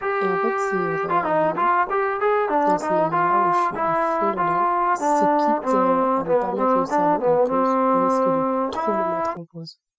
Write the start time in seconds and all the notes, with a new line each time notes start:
0.01 G4
1.09 F4
1.24 D#4
1.55 F4
1.89 G4
2.20 G#4
2.49 D4
2.81 D#4
3.11 F4
3.75 E4
4.37 F4
4.99 D4
5.62 C4
6.25 B3
6.56 C4
6.89 D4
7.20 B3
7.47 C4
8.74 E4